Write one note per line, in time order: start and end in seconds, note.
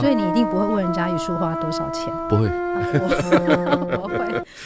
0.00 0.80 D#4
0.80 2.43 E4
2.43 3.21 F4
3.21 4.02 F3
4.06 4.43 F4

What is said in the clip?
所以你一定不会问人家一束花多少钱？不会，啊、我不会。